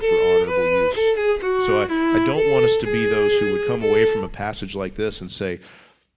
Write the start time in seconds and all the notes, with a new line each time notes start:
0.00 A4
0.46 B4
0.95 A4
1.16 G#4
1.42 F#4
1.89 E4
2.35 A4
2.85 G#4
3.80 A4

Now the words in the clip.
for honorable use. So I, I don't want us to be those who would come away from a passage like this and say,